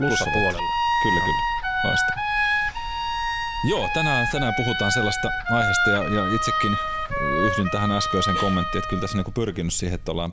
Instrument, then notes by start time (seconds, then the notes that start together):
oboe
0.00 F#5
0.25 G#5
0.57 A#5
1.62 F#5
2.16 G#5
2.74 A#5
3.81 G#5
4.35 F#5
5.44 F5
6.00 D#5
7.10 C#5
7.63 D#5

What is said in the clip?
plussa puolella. Kyllä, joo. kyllä. Loistavaa. Joo, tänään, tänään puhutaan sellaista aiheesta ja, ja itsekin yhdyn tähän äskeiseen kommenttiin, että kyllä tässä niin pyrkinyt siihen, että ollaan